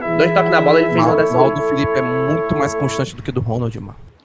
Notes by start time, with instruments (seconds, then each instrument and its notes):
0.00 tuba E3, trombone E4, horn G#4, trumpet E5
1.04 tuba A3, horn A4, trumpet C#5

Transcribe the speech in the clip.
Dois toques na bola, ele fez Mal, uma dessa mal hoje. do Felipe é muito mais constante do que do Ronald, mano.